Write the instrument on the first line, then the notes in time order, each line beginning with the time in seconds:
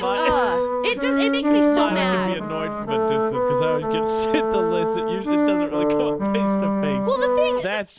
bassoon
0.00 B3
0.95 C#4
1.42 D4
1.89 F#3
2.38 G#3
2.85 A3
3.31 B3
3.81 A3
5.24 D4
5.70 D3
6.18 G3
7.13 B3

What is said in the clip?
mine. uh, it just it makes me 'cause so mine I mad. could be annoyed from a distance because I always get sent the list. It usually it doesn't really come up face to face. Well, the thing that's